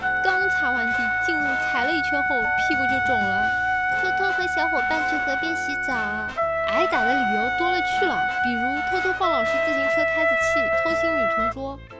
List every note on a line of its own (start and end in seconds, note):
0.00 6.35 F#5
6.36 6.92 E5
6.92 9.22 F#5
9.22 11.52 E5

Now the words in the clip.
刚擦完地，进入踩了一圈后，屁股就肿了。偷偷和小伙伴去河边洗澡，挨打的理由多了去了，比如偷偷放老师自行车胎子气，偷亲女同桌。